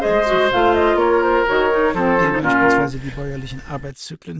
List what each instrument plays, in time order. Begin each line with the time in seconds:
0.00 bassoon G#3, clarinet G#4, oboe C5, flute D#5
0.26 clarinet F#4
0.52 bassoon A3, clarinet F4, flute F5
0.74 flute D#5
0.95 bassoon A#3, oboe A#4, flute C#5
1.22 flute C5
1.46 bassoon D#3, clarinet F#4, flute C#5
1.70 clarinet D#4
1.93 bassoon F3, clarinet C4, oboe A4, flute C5
2.19 clarinet C#4
2.31 clarinet D#4
2.40 bassoon A#2, clarinet C#4, oboe F4, flute A#4